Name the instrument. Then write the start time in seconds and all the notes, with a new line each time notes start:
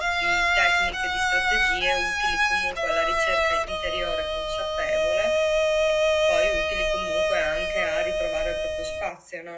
violin
0.00 F5
0.93 F#5
1.81 G#5
2.75 E5
3.67 D#5